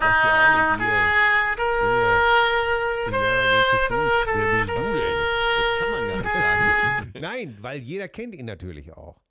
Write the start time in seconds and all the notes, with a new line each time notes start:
0.00 D#4
0.79 G#4
1.57 A#4
3.12 C5
3.90 A#4
4.25 A4
4.67 A#4
6.24 G#4